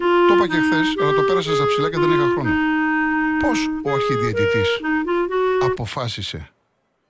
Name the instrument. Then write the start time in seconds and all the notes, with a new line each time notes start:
clarinet
0.00 F4
0.47 D#4
0.95 G4
1.44 G#4
1.93 F4
2.41 D#4
3.84 G#4
4.32 A#4
4.80 D#4
5.04 F4
5.28 F#4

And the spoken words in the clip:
το είπα και χθες, αλλά το πέρασα στα ψηλά και δεν είχα χρόνο. Πώς ο αρχιδιαιτητής αποφάσισε